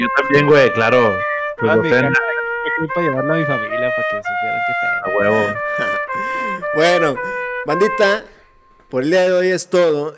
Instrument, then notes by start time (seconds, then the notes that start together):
trumpet
0.00 C5
0.50 D5
1.58 A#4
2.88 C5
3.16 D5
3.68 D#5
4.24 F5
5.03 D#5
5.54 D5
6.07 C5
6.61 D5
7.15 B4
7.69 C5